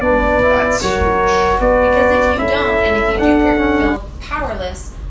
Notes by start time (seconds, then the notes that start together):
0.00 B3 D4 B4 D5
0.41 E4
0.80 F#3 F#4 A#4 C#5
1.59 B3 B4 D5
2.37 C#4 E4 A4 E5
3.18 D4 F#5
3.56 C#4